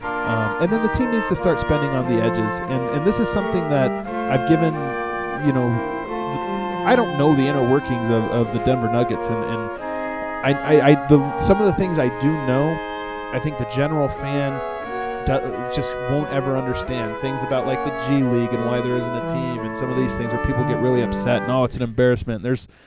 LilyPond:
<<
  \new Staff \with { instrumentName = "flute" } { \time 4/4 \tempo 4 = 89 ais'4. c''8 d''4 c''4 | d''4 e''4 f''4 g''4~ | g''4 a''4. g''4.~ | g''8 f''4 cis''4 dis''4 f''8~ |
f''8 g''4 gis''2~ gis''8 | dis''4 e''4 fis''4 dis''4 | cis''8 dis''8 e''8 gis''8 fis''8 e''8 dis''4 | e''4 cis''4 d''4 b'4 | }
  \new Staff \with { instrumentName = "oboe" } { \time 4/4 f'4 g'8 a'8 ais'4 a'4 | ais'2 c''4 d''4 | c''1~ | c''4. ais'4 gis'4.~ |
gis'8 ais'4 c''2~ c''8~ | c''4 cis''2 b'4~ | b'8 ais'8 b'4 cis''4 b'4~ | b'4 a'2~ a'8 g'8 | }
  \new Staff \with { instrumentName = "saxophone" } { \time 4/4 d'4 dis'4 f'2~ | f'4 g'4 f'2 | e'4 f'2~ f'8 e'8~ | e'8 f'2 dis'4 cis'8~ |
cis'4. dis'2~ dis'8 | gis'2 fis'2~ | fis'4 e'8 dis'8 cis'4 fis'4 | e'2 d'2 | }
  \new Staff \with { instrumentName = "double bass" } { \time 4/4 ais4 dis4 ais4 f4 | ais4 a8 g8 a4 ais4 | c'8 ais8 a8 g8 f4 c'4 | ais8 gis4 ais4 c'4 cis'8~ |
cis'8 ais4 gis2~ gis8~ | gis4 cis'8 b8 ais4 b4 | fis4 gis4 ais4 b8 a8 | gis8 e8 a8 g8 fis8 d8 g4 | }
>>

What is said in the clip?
Um, and then the team needs to start spending on the edges, and and this is something that I've given, you know, the, I don't know the inner workings of, of the Denver Nuggets, and and I, I, I the some of the things I do know, I think the general fan do, just won't ever understand things about like the G League and why there isn't a team, and some of these things where people get really upset and oh, it's an embarrassment. There's,